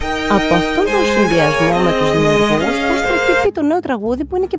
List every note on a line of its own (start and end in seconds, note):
0.00 0.87 D#4
0.00 0.85 A#4
0.00 0.85 D#5
0.00 0.86 G5
0.85 1.30 G#3
0.85 3.47 G#4
0.85 1.28 C5
0.85 1.71 G#5
1.30 1.74 A#3
1.30 1.73 C#5
1.71 2.16 C4
1.71 2.58 D#5
1.71 3.03 D#5
2.16 2.59 G#3
2.59 3.03 C#4
2.59 3.47 F5
3.03 3.47 A#3
3.03 3.47 C5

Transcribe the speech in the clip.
από αυτόν τον συνδυασμό με τους δημιουργούς πώς προκύπτει το νέο τραγούδι που είναι και